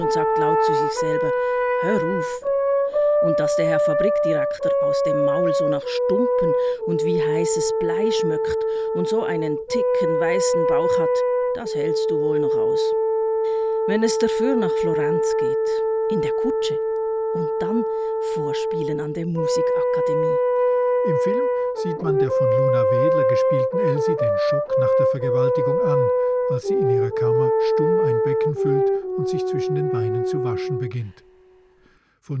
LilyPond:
\new Staff \with { instrumentName = "horn" } { \time 4/4 \tempo 4 = 62 a'4 b'4. cis''8 d''4~ | d''8. cis''4~ cis''16 b'4 a'4~ | a'2 b'2 | a'1~ |
a'1 | b'2~ b'8 a'16 g'16 c''4~ | c''8 b'16 a'16 d''8 c''8 b'4. g'8 | a'4. g'8 fis'2 | }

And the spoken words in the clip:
und sagt laut zu sich selber, Hör auf, und dass der Herr Fabrikdirektor aus dem Maul so nach Stumpen und wie heißes Blei schmöckt und so einen ticken weißen Bauch hat, das hältst du wohl noch aus. Wenn es dafür nach Florenz geht, in der Kutsche, und dann Vorspielen an der Musikakademie. Im Film sieht man der von Luna Wedler gespielten Elsie den Schock nach der Vergewaltigung an, als sie in ihrer Kammer stumm ein Becken füllt und sich zwischen den Beinen zu waschen beginnt. Von